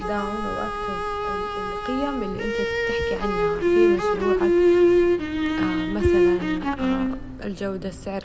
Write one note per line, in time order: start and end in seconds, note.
0.00 2.39 G#4
2.39 3.19 A#4
3.19 3.59 G#4
3.61 3.98 F4
3.98 4.18 G#4
4.21 4.38 F#4
4.38 5.18 F4
5.19 5.99 D#4
5.99 6.39 F4
6.41 6.61 D#4
6.62 6.77 C#4
6.77 7.17 C4